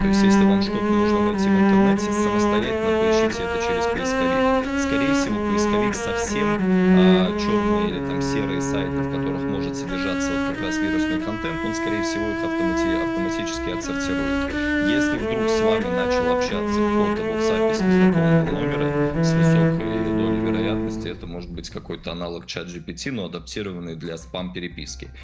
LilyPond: \new Staff \with { instrumentName = "cello" } { \time 4/4 \tempo 4 = 91 g4 gis4 g4 gis4 | a4 ais4 c'4 cis'4 | gis4 ais8 gis8 fis4 gis4 | cis2. cis'4 |
dis'4 e'2.~ | e'4 cis'4 d'4 a4 | b4 gis4 a4 fis8 e8 | d4 e4 a,2 | }